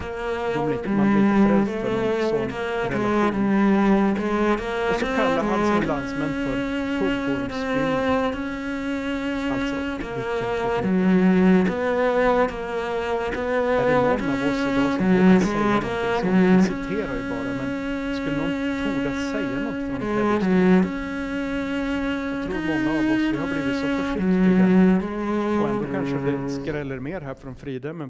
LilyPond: \new Staff \with { instrumentName = "cello" } { \time 4/4 \tempo 4 = 72 ais4 g4 a4 ais8 gis8 | g4 gis8 ais8 c'8 gis8 cis'4~ | cis'4 c'4 cis'2 | ais4 fis4 b4 ais4 |
b4 cis'4 fis8 gis8 ais8 fis8 | cis'1 | gis8 fis8 cis'2 dis'4 | cis'4 fis4 gis4 cis4 | }